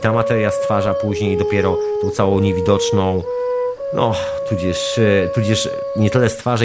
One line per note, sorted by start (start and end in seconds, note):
0.00 1.07 C#5
1.07 2.14 G#4
2.16 3.22 A#4
3.22 3.75 B4
3.76 6.43 C#5